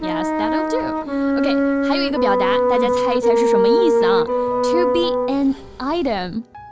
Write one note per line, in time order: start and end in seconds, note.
0.00 1.05 D#4
1.05 2.12 C#4
2.13 3.20 B3
3.20 4.25 A#3
4.25 5.32 B3